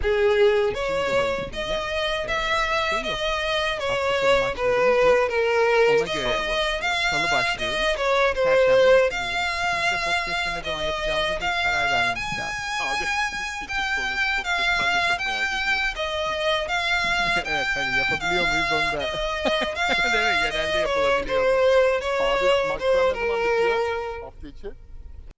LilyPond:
\new Staff \with { instrumentName = "violin" } { \time 4/4 \tempo 4 = 79 gis'4 cis''4 dis''4 e''4 | dis''4 cis''4 b'4 ais'4 | dis''4 f''4 dis''8 cis''8 c''4 | f''2 dis''4 f''4 |
gis''2 g''4 f''4 | g''4 dis''4 f''4 g''4 | f''4 dis''4 f''4 dis''8 cis''8 | c''4 cis''4 c''8 ais'4. | }